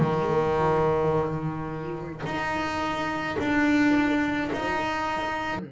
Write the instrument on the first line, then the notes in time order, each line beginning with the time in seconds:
double bass
0.00 D#3
2.25 D#4
3.39 D4
4.53 D#4